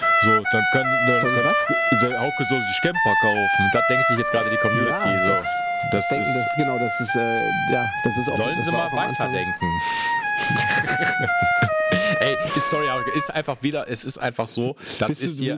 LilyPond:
\new Staff \with { instrumentName = "trumpet" } { \time 4/4 \tempo 4 = 144 e''4 fis''4 e''4 d''4 | e''4 fis''2 a''4 | g''4 e''4 d''2 | e''4 f''2.~ |
f''4 g''2 gis''4~ | gis''2. ais''4~ | ais''8 gis''4. fis''4 f''4 | dis''2 cis''2 | }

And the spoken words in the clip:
So, dann kann, dann soll was? Hauke soll sich Camper kaufen. Das denkt sich jetzt gerade die Community. Ja, so. Das, das, das denken, ist, das, genau, das ist, äh, ja, das ist auch Sollen das sie mal weiterdenken. Ey, sorry, aber ist einfach wieder, es ist einfach so, das bist ist du, hier.